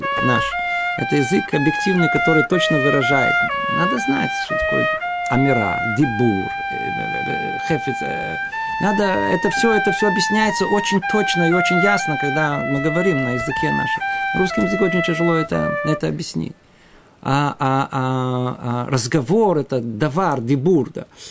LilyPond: \new Staff \with { instrumentName = "trumpet" } { \time 4/4 \tempo 4 = 120 cis''4 f''4 g''4 gis''4 | f''4 dis''4 f''4 cis''4 | g''4 dis''4 f''2 | g''1~ |
g''4 a''4 ais''4 g''4 | a''4 ais''4 g''4 f''4 | g''4 e''2 a''4 | g''4 e''2 d''4 | }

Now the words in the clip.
наш, это язык объективный, который точно выражает. Надо знать, что такое амира, дебур, э, э, э, хефиц. Надо, это все, это все объясняется очень точно и очень ясно, когда мы говорим на языке нашем. На русском языке очень тяжело это, это объяснить. А, а, а, а разговор, это давар, дебур, да,